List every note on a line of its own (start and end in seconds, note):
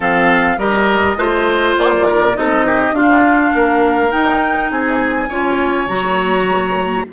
0.00 0.57 F3
0.00 0.58 C4
0.00 0.57 A4
0.00 0.59 F5
0.57 1.16 G3
0.57 1.17 G4
0.57 1.17 A#4
0.57 1.77 D#5
1.16 1.75 A3
1.16 2.34 F4
1.16 2.06 C5
1.77 2.36 A#3
1.77 2.36 D5
2.06 2.36 A#4
2.34 2.91 C4
2.34 2.93 D#4
2.34 2.65 A4
2.34 2.95 D#5
2.65 2.94 G4
2.91 3.50 D4
2.91 4.11 D4
2.91 3.53 F4
2.91 4.11 F5
3.54 4.12 A#3
3.54 4.71 A#4
4.11 5.28 D#4
4.11 4.71 D#4
4.11 4.70 G5
4.70 5.29 C4
4.70 5.28 G#4
4.70 5.88 G#5
5.28 5.87 C#4
5.28 5.87 F4
5.28 7.04 C#5
5.87 7.04 F#3
5.87 7.04 F#4
5.87 7.04 A#5